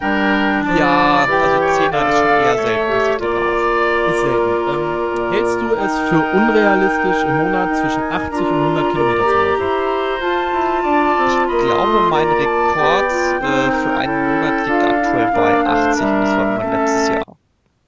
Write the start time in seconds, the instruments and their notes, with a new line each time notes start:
0.00 bassoon G3, clarinet D4, oboe A#4, flute G5
0.62 bassoon F3, oboe D5, flute A5
1.24 bassoon E3, clarinet G4, flute G5
1.60 oboe C#5
1.91 bassoon D3, clarinet A4, oboe D5, flute F5
2.52 bassoon A3, oboe C#5, flute E5
2.88 clarinet G4
3.18 bassoon A#3, clarinet F4, flute D5, oboe D5
4.30 oboe A#4
5.11 bassoon A#2
5.73 bassoon D#3, clarinet D#4, flute G5
7.69 bassoon D#4
7.98 flute G#5
8.30 bassoon D4, clarinet F4, flute A#5
8.94 bassoon A#3, oboe D5
9.23 clarinet G4
9.57 bassoon E4, oboe C5
10.19 bassoon F4, clarinet F4, flute A5
10.52 bassoon E4
10.82 bassoon D4, oboe D5
11.17 bassoon C4
11.47 bassoon A#3, oboe D#5, flute B5
11.66 flute C6
11.81 bassoon A3
12.11 bassoon A#3, oboe D5, flute A#5
12.43 flute A5
12.77 bassoon B3, clarinet G4, flute G5
13.09 clarinet F4
13.40 bassoon C4, clarinet D#4, oboe C5
13.71 oboe A#4
14.02 bassoon C#4, clarinet E4, oboe A4
14.65 bassoon D4, clarinet F4, flute F5
15.01 clarinet E4
15.32 bassoon A#3, clarinet D4, oboe D5
15.64 bassoon A3, oboe C5
15.95 bassoon G3, oboe A#4, flute E5
16.60 bassoon A3, clarinet C#4, oboe A4